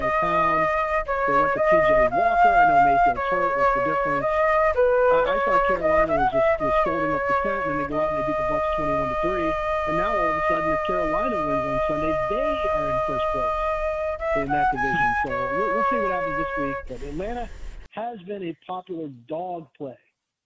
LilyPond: \new Staff \with { instrumentName = "flute" } { \time 4/4 \tempo 4 = 114 dis''2 cis''4 dis''4 | f''2 cis''2 | dis''4 b'4 cis''4 dis''8 e''16 fis''16 | e''8 dis''8 cis''2 dis''4~ |
dis''1~ | dis''1~ | dis''2. e''8 fis''8 | gis''4 cis''2. | }